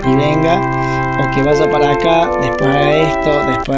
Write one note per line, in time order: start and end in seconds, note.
0.00 1.46 C3
0.00 1.47 E4
0.00 1.46 G4
0.00 2.22 C5
1.46 2.20 A3
1.46 2.57 F4
1.46 2.57 A4
2.22 2.91 B3
2.22 2.90 D5
2.57 2.74 G4
2.57 3.64 G4
2.74 2.93 F4
2.90 3.64 C#4
2.90 3.64 E4
2.90 3.63 E5